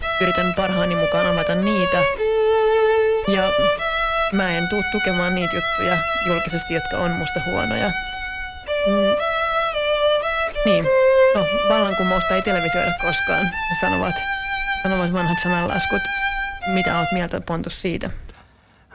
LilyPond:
\new Staff \with { instrumentName = "violin" } { \time 4/4 \tempo 4 = 111 e''4 d''2 cis''4 | a'2 d''4 e''4 | fis''2 e''2 | fis''1 |
d''4 e''4 d''4 e''8 d''8 | c''4 d''4 e''4 f''4 | g''4 a''4 g''2 | a''4 g''4.~ g''16 f''4~ f''16 | }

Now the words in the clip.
Yritän parhaani mukaan avata niitä. Ja mä en tule tukemaan niitä juttuja julkisesti, jotka on musta huonoja. Mm. Niin, no vallankumousta ei televisioida koskaan, sanovat, sanovat vanhat sananlaskut. Mitä oot mieltä Pontus siitä?